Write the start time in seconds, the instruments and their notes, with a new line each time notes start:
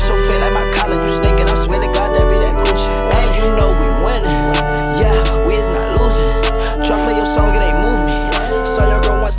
0.00 tuba G3, trombone G4, violin B4, clarinet D5
0.83 tuba E3, trombone E4, violin G4, clarinet B4
1.67 tuba B3, trombone D4, violin F#4, clarinet D5
2.08 tuba A3
2.53 tuba G3, violin B4, clarinet E5
3.36 tuba A3, trombone C#4, violin A4
4.21 tuba D3, trombone D4, clarinet F#5
5.05 tuba A3, trombone C#4, clarinet E5
6.73 tuba D4, trombone D4, clarinet F#5
8.45 tuba A3, trombone C4